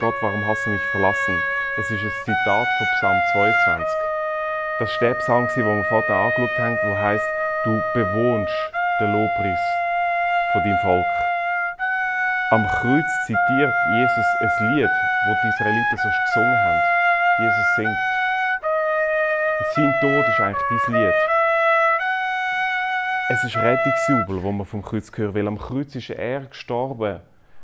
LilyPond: \new Staff \with { instrumentName = "trumpet" } { \time 4/4 \tempo 4 = 79 cis''2. fis''4 | f''4 dis''2.~ | dis''2.~ dis''8 f''8~ | f''2.~ f''8 fis''8~ |
fis''4. f''2 fis''8~ | fis''8 gis''8 fis''8 f''2 fis''8~ | fis''8 dis''4. e''4 cis''8 dis''8 | e''4 fis''2 e''4 | }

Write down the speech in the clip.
Gott, warum hast du mich verlassen? Es ist ein Zitat von Psalm 22. Das war der Psalm, den wir vorhin angeschaut haben, wo heißt, du bewohnst den Lobpreis von deinem Volk. Am Kreuz zitiert Jesus ein Lied, wo die Israeliten so gesungen haben. Jesus singt. Und sein Tod ist eigentlich dein Lied. Es ist Rettungsjubel, wo man vom Kreuz hören weil am Kreuz ist er gestorben